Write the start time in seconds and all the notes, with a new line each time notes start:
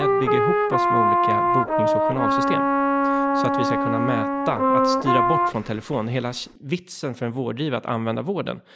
0.00 G4
0.26 G#4
0.71 F4
1.67 D#4
2.15 C#4
4.56 C4
5.05 F4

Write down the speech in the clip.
är att bygga ihop oss med olika boknings och journalsystem. Så att vi ska kunna mäta, att styra bort från telefon. Hela vitsen för en vårdgivare att använda vården,